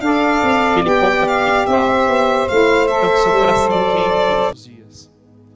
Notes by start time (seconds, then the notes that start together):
0.00 D4 A4 D5 F5
0.42 C4
0.82 B3 G4 G5
1.27 F5
1.66 C4 C5 E5
2.07 B3
2.48 A3 E4 F5
2.87 A4 E5
3.31 G3
3.70 F#3 D5